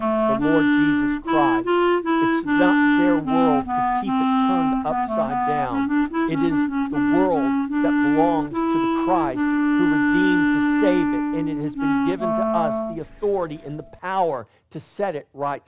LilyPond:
\new Staff \with { instrumentName = "clarinet" } { \time 4/4 \tempo 4 = 148 a4 d'2 e'4 | f'4 e'4 d'2 | c'4 b4 c'2 | b8 a8 b4 cis'8 d'8 e'8 cis'8 |
d'8 cis'8 d'4 cis'4 d'4~ | d'4 e'2 d'4~ | d'1~ | d'4 cis'4 a2 | }